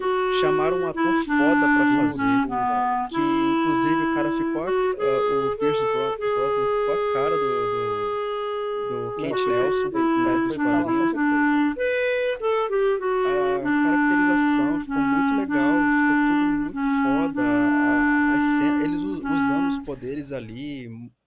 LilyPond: \new Staff \with { instrumentName = "clarinet" } { \time 4/4 \tempo 4 = 97 fis'4. e'8 d'4. cis'8 | b4 e'2~ e'8 fis'8 | gis'4 a'4 gis'2~ | gis'2. fis'4 |
e'4 d'8 e'8 d'4 b'4 | a'8 g'8 fis'4 d'2 | cis'4 d'2 cis'4 | d'2. cis'4 | }